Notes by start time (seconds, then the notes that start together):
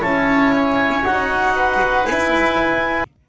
0.00 C#4 E4 C#5 A5
0.54 G#5
1.03 D#4 F#4 F#5
1.55 B4
2.05 E4 G#5